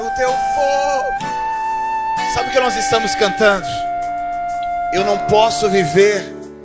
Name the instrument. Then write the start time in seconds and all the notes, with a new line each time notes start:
flute
0.00 G5
1.18 A5
2.36 G5
3.60 F5